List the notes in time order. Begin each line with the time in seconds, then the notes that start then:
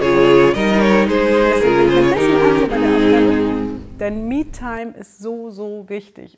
0.00 C#3 F4 G#4 C#5
0.53 G3 D#4 A#4 D#5
0.80 C#5
1.07 G#3 G#4 C5
1.61 C#3 F4 A#4
1.90 C5
2.02 C#5
2.15 D#3 D#4 G4 A#4
2.41 C#4
2.68 G#2 C4 D#4 G#4